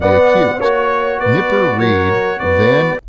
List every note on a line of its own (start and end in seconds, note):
0.00 0.60 B3
0.00 0.61 B3
0.00 0.57 D5
0.00 0.60 F#5
0.57 1.18 A#3
0.57 1.17 C#5
0.57 1.19 C#5
0.64 2.99 F#4
1.18 1.78 B3
1.18 1.78 B4
1.18 1.79 D5
1.78 2.39 F#3
1.78 2.38 A#4
1.78 2.39 C#5
2.39 2.99 B3
2.39 2.99 B4
2.39 2.99 D5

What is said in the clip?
the accused. Nipper Read then